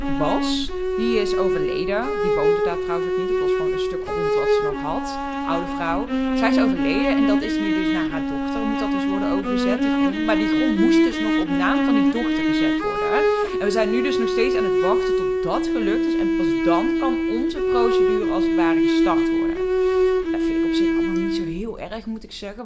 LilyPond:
\new Staff \with { instrumentName = "viola" } { \time 4/4 \tempo 4 = 89 cis'4 fis'2 gis'4 | fis'2 gis'4 cis'4~ | cis'4 c'4 cis'4 dis'4 | cis'2 b8 cis'8 dis'4 |
e'8 dis'8 cis'4 dis'4 gis'4 | fis'2. e'4~ | e'2 fis'4 e'4~ | e'4 fis'4 e'2 | }